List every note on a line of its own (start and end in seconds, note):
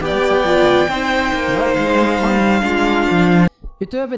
0.00 0.87 B3
0.00 0.44 G4
0.00 0.89 D5
0.00 1.73 G5
0.44 0.88 F4
0.88 1.32 C4
0.88 2.61 D#4
0.88 2.63 C5
1.32 1.76 A#3
1.73 2.18 G#3
1.73 3.47 F5
2.18 2.62 G3
2.61 3.07 G#3
2.61 3.48 D4
2.61 3.48 F4
3.10 3.48 F3